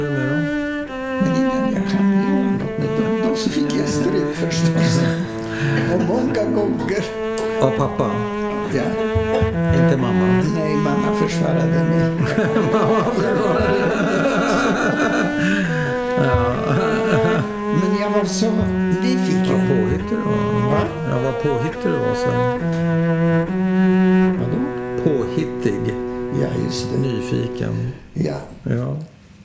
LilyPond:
\new Staff \with { instrumentName = "cello" } { \time 4/4 \tempo 4 = 69 d'4 c'4 g4 a4 | d4 e4 a,2 | a4 gis4 a4 e8 fis8 | gis4 e4 a4 b4 |
cis'4 d'4 b4 a4 | gis4 fis2 gis4 | ais4 b4 e4 fis4 | b,1 | }